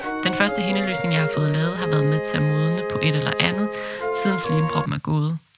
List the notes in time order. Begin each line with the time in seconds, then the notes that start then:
0.00 D#4 F#4 A#4 F#5
0.23 C5
0.44 C#4 G#4 C#5 F5
0.66 B3
0.89 A#3 A#4
1.14 G#3
1.32 F#3 D#5
1.74 G#3 G#4 C5
3.99 A3 F4 F5
4.40 A#3 A#4 C#5